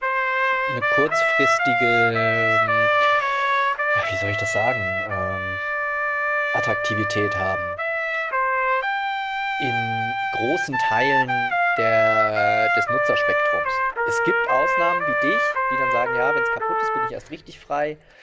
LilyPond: \new Staff \with { instrumentName = "trumpet" } { \time 4/4 \tempo 4 = 112 c''4. d''8 e''4 f''4 | e''4 d''4 cis''4 d''8 e''8~ | e''4. d''2~ d''8~ | d''2~ d''8 e''4 c''8~ |
c''8 g''2.~ g''8 | a''4 g''8 f''8 e''4 f''4 | d''4. c''8 ais'4 c''4 | d''4 c''4 ais'4 a'4 | }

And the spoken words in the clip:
eine kurzfristige, ähm, ja, wie soll ich das sagen, ähm, Attraktivität haben. In großen Teilen der, des Nutzerspektrums. Es gibt Ausnahmen wie dich, die dann sagen, ja, wenn es kaputt ist, bin ich erst richtig frei.